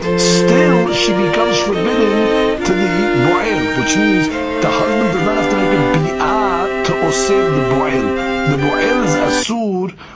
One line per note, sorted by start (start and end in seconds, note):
0.00 0.86 F3
0.00 1.72 F4
0.00 0.87 A4
0.00 0.86 C5
0.86 1.72 A#3
0.86 1.72 A#4
0.86 1.72 D5
1.72 2.57 C4
1.72 2.57 D#4
1.72 2.58 A4
1.72 2.57 D#5
2.57 3.43 D4
2.57 3.43 F4
2.57 4.31 A#4
2.57 3.43 F5
3.43 5.15 D#4
3.43 4.28 D#4
3.43 4.29 G5
4.28 5.14 A3
4.28 5.15 C5
4.28 6.01 F5
5.15 6.01 B3
5.15 6.00 D4
5.15 9.43 G4
6.00 8.57 C4
6.00 8.58 C4
6.00 8.15 E5
8.15 8.57 F5
8.57 9.43 B3
8.57 9.43 D4
8.57 9.00 G5
9.03 9.23 F5
9.23 9.43 G5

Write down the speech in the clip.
Still, she becomes forbidden to the bo'el, which means the husband does not have to make a bi'ah to osir the bo'el. The bo'el is asur